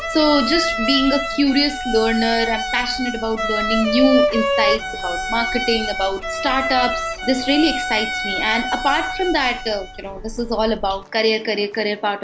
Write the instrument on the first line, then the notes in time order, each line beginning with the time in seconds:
violin
0.00 E5
1.46 F#5
3.36 E5
3.84 D5
4.32 C#5
4.78 F#5
6.21 E5
7.17 F#5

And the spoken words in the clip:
So just being a curious learner, I'm passionate about learning new insights about marketing, about startups. This really excites me. And apart from that, uh, you know, this is all about career, career, career part